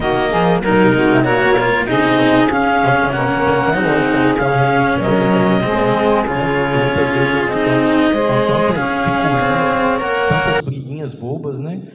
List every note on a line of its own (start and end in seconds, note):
0.00 0.31 D#3
0.00 0.63 A#3
0.00 0.29 F#4
0.00 0.61 D#5
0.29 0.61 F3
0.29 0.60 G#4
0.61 0.92 F#3
0.61 1.24 D#4
0.61 1.23 A#4
0.61 0.94 A#4
0.94 1.24 G#3
0.94 1.22 F#4
1.22 1.87 A#3
1.22 1.55 F#4
1.22 1.85 A#4
1.22 1.86 C#5
1.59 1.86 F4
1.86 2.47 C4
1.86 2.48 D#4
1.86 3.12 G#4
1.86 2.50 D#5
2.47 3.10 C#4
2.47 3.73 C#4
2.47 3.11 F5
3.11 3.74 A#3
3.11 3.76 A#4
3.11 4.36 F#5
3.73 4.37 C4
3.73 4.35 D#4
3.73 5.00 G#4
4.36 5.61 C#4
4.36 5.00 C#4
4.36 4.99 F5
5.00 5.62 F#3
5.00 5.62 A#4
5.00 6.25 D#5
5.61 6.26 G#3
5.61 6.23 C4
5.61 8.12 G#4
6.26 6.87 C#3
6.26 7.52 F4
6.26 7.47 C#5
6.87 7.48 C#4
7.47 8.10 C4
7.47 8.14 D#4
7.47 8.72 D#5
8.12 8.75 G#3
8.12 9.98 G#4
8.12 8.74 C5
8.74 9.38 C#4
8.74 10.60 C#5
8.74 9.99 F5
9.39 10.01 C4
9.98 10.60 A#3
9.98 10.60 A#4
9.98 10.60 F#5